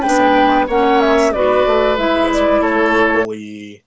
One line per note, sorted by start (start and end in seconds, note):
0.00 0.68 B3
0.00 0.68 D4
0.00 0.65 B4
0.00 0.66 G5
0.67 1.32 A#3
0.67 1.34 C#4
0.67 1.31 C#5
0.67 1.00 F#5
1.00 1.32 E5
1.32 1.66 B3
1.32 1.97 F#4
1.32 2.61 B4
1.32 1.97 D5
1.66 1.97 A3
1.97 2.60 G#3
1.97 3.25 E4
1.97 2.29 E5
2.32 2.62 D5
2.60 3.25 A3
2.60 3.25 A4
2.60 3.25 C#5